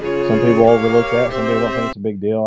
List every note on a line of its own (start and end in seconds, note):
0.00 0.64 C#3
0.00 0.65 F4
0.00 0.64 G#4
0.00 0.67 C#5
0.65 1.30 A#3
0.65 1.93 G4
0.65 1.29 C#5
0.65 1.30 F5
1.29 1.93 C4
1.29 1.93 C5
1.29 1.93 E5